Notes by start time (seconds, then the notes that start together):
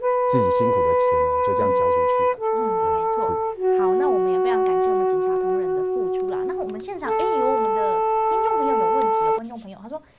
0.00 B4
2.37 A4
3.55 F#4
7.04 A4